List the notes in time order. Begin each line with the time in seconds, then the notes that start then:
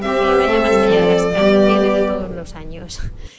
0.00 C4 G4 E5
0.26 B3
0.46 A3 A4
0.68 G3
0.89 F3 D5
1.34 G3 B3 G4